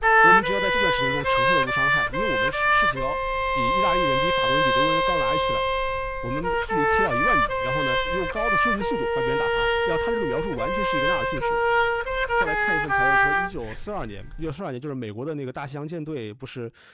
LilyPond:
\new Staff \with { instrumentName = "oboe" } { \time 4/4 \tempo 4 = 142 a'4 b'2 c''4 | d''4 c''4 d''4 c''4~ | c''1~ | c''2.~ c''16 ais'8 a'16~ |
a'8. d''4 c''2 d''16~ | d''8. ais'2.~ ais'16~ | ais'4 c''2 ais'4~ | ais'8 c''8 ais'8 gis'4 g'4. | }